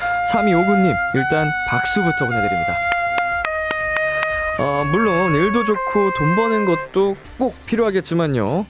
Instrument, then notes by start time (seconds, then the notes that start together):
trumpet
0.00 F5
1.15 F#5
2.30 F5
3.44 D#5
4.58 C#5
5.74 C5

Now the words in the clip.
3259님, 일단 박수부터 보내드립니다. 어, 물론 일도 좋고 돈 버는 것도 꼭 필요하겠지만요.